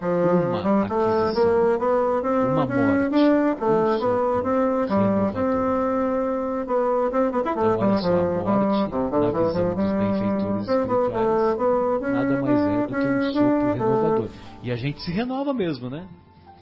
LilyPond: \new Staff \with { instrumentName = "bassoon" } { \time 4/4 \tempo 4 = 135 f4. g8 a4 ais4 | b4 c'4 cis'4 d'4 | a4 b4 c'4 g4 | c'2. b4 |
c'8 b16 e'16 a8 g8 f4 g4 | c8 d8 e8 f8 g2 | c'8 b8 a4 b4 cis'4 | d'4 cis'4 d'4 a4 | }